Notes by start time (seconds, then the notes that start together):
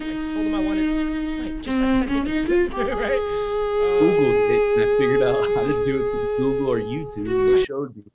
0.00 D#4
1.66 C4
2.07 C#4
2.26 D#4
2.47 F4
2.72 G4
2.90 G#4
7.25 F#4